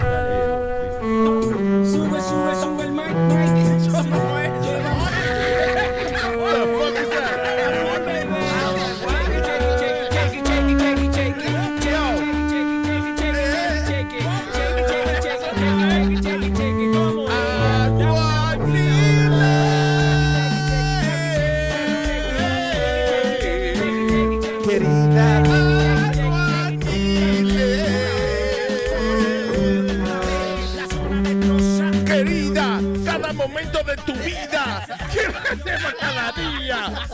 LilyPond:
\new Staff \with { instrumentName = "double bass" } { \time 4/4 \tempo 4 = 58 b4 a8 g8 fis4 e4 | b,4 b4 ais4 b4 | fis4 b4 cis'4 d'4~ | d'2 b4 g4 |
a4 a,4 d2~ | d4 d'8 c'8 b4 a4 | d2 g4 gis4 | a8 g8 fis4 g2 | }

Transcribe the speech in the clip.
Dale, Bien, sube. dice. Sube, sube, sube el mic, mic. Eso no es. The fuck is that? Querida. Cada momento de tu vida, lleva cada día.